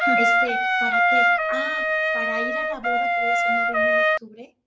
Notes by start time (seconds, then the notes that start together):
0.00 F5
0.47 F#5
0.92 F5
1.38 D#5
2.83 F5
3.73 D#5